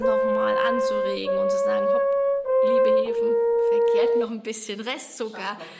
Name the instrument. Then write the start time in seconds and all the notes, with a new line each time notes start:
horn
0.00 C5
1.24 C#5
2.44 C5
3.06 A#4